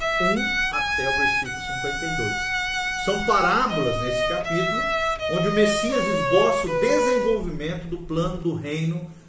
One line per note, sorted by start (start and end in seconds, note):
0.00 0.36 E5
0.36 0.72 F#5
0.72 1.44 G#5
1.44 3.67 F#5
3.69 4.43 D#5
4.44 5.18 E5
5.18 5.92 D#5
5.92 6.66 C#5
6.66 7.40 B4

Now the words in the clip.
1 até o versículo 52. São parábolas nesse capítulo, onde o Messias esboça o desenvolvimento do plano do reino